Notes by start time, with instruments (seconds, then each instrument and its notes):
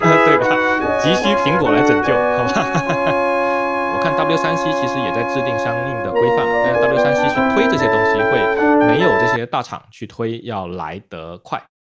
0.00 tuba E4, trombone G#4, horn B4, trumpet E5
0.39 tuba D#4, trombone F#4, trumpet F#5
0.80 tuba C#4, horn D#5, trumpet G#5
1.03 tuba B3
1.20 tuba C#4, trombone F4, horn C#5
1.45 horn B4
1.62 tuba D4, trombone F#4, horn A4, trumpet F#5
2.02 tuba B3, horn D5, trumpet G#5
2.43 tuba C#4, horn C#5
2.85 trombone F4
6.12 tuba A#3, trumpet A#5
6.51 horn D5
6.64 tuba B3
6.73 tuba A#3, trumpet G#5
6.93 tuba B3, trumpet G5
7.16 trombone D4
7.34 tuba C4, trombone E4, horn C5
7.55 horn A#4
7.76 tuba C#4, horn A4, trumpet A5
8.18 trumpet G5
8.56 trombone D4, tuba D4, trumpet F#5
8.79 trumpet G5
8.96 tuba C#4, trombone E4, trumpet A5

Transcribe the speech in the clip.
对吧？急需苹果来拯救，好吧？我看 W 三 C 其实也在制定相应的规范了，但是 W 三 C 去推这些东西会没有这些大厂去推要来得快。